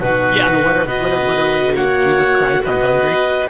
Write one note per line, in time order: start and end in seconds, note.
0.00 0.86 B2
0.00 0.87 D#4
0.00 0.86 F#4
0.00 0.87 B4
0.86 1.72 B3
0.86 3.47 F#4
0.86 1.73 B4
0.86 1.74 D#5
1.74 2.61 A#3
1.74 2.62 C#5
1.74 2.63 F#5
2.63 3.47 B3
2.63 3.47 B4
2.63 3.47 D#5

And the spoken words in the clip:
yeah. And the letter, letter literally reads, Jesus Christ, I'm hungry.